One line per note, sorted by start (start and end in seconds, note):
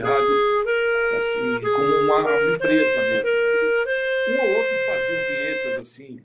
0.03 0.65 G#4
0.65 1.61 A#4
1.62 2.24 G#4
2.24 2.56 A#4
2.60 3.24 C5
3.24 3.86 A#4
3.86 5.79 C5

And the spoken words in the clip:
rádio, assim, como uma, uma empresa mesmo, né? Um ou outro faziam vinhetas, assim,